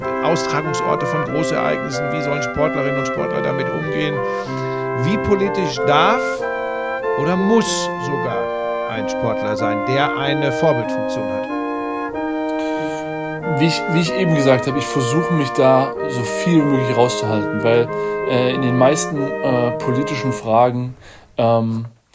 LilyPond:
<<
  \new Staff \with { instrumentName = "trumpet" } { \time 4/4 \tempo 4 = 94 c''4. d''8 e''4 f''4 | e''4 d''2 c''4~ | c''4 f''4 g''4 a''4~ | a''4 g''2 f''4 |
g''4 gis''2 g''4~ | g''4 f''4 dis''4 d''4~ | d''4 dis''4 c''4 ais'4 | c''4 d''4 dis''4 c''4 | }
  \new Staff \with { instrumentName = "horn" } { \time 4/4 g'4 a'8 b'8 c''4 d''4 | c''2 b'4 g'4~ | g'4 c''2~ c''8 ais'8 | c''8 a'8 d''4 c''4. ais'8~ |
ais'4 c''4 ais'2~ | ais'4. gis'8 fis'8 gis'8 ais'4~ | ais'2~ ais'8 gis'4 g'8 | gis'2 ais'4. gis'8 | }
  \new Staff \with { instrumentName = "trombone" } { \time 4/4 e'4 f'4 g'2~ | g'4 a'4 g'8 f'8 e'4~ | e'8 d'8 c'4 e'4 f'4~ | f'2 dis'4 f'4 |
dis'2 f'4 dis'4~ | dis'4 d'4 dis'4 f'4~ | f'4 dis'2.~ | dis'4 f'4 dis'2 | }
  \new Staff \with { instrumentName = "tuba" } { \time 4/4 c'4 f4 c'4 b4 | c'4 f4 g4 c4 | c'8 ais8 a4 ais4 a8 g8 | f4 ais4 c'4 d'4 |
dis'4 c'4 d'4 dis'4 | dis4 ais4 b4 ais4~ | ais4 g4 gis4 dis4 | gis8 g8 f4 g8 dis8 gis4 | }
>>